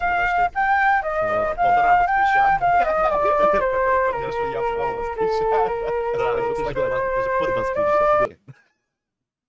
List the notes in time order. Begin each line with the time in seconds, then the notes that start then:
0.00 F5
0.54 G5
1.02 D#5
1.57 F5
2.07 G5
2.60 F5
2.84 D#5
3.10 D5
3.60 C5
4.12 A#4
5.16 A4
5.67 A#4
6.74 C5
7.74 D5